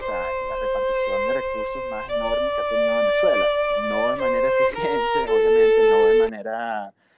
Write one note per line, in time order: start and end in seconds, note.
0.00 2.09 C5
2.09 4.19 D5
4.19 4.72 C5
4.74 5.27 A#4
5.27 6.29 A4